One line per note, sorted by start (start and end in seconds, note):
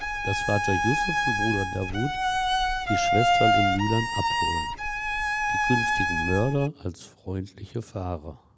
0.00 1.90 G#5
1.94 2.86 F#5
2.86 3.78 F5
3.78 4.74 A#5
4.78 6.68 G#5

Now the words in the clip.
dass Vater Yusuf und Bruder Davud die Schwestern im Mülheim abholen. Die künftigen Mörder als freundliche Fahrer.